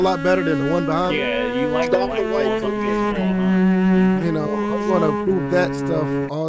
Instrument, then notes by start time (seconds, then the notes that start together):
cello
0.00 C#4
1.05 B3
2.11 A3
2.62 G#3
3.16 F#3
4.22 G#3
5.27 C#3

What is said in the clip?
lot better than the one behind me. yeah, you like Stop black the white walls up against the wall, huh? Mhm. You know, I'm going to move that stuff, all